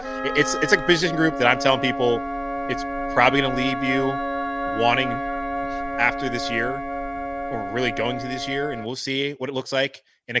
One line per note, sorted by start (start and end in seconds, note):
0.00 0.98 C4
0.00 8.86 G#4
0.00 1.01 D#5
0.00 1.00 G#5
0.99 8.86 C#4
0.99 8.86 C#5
0.99 8.86 F5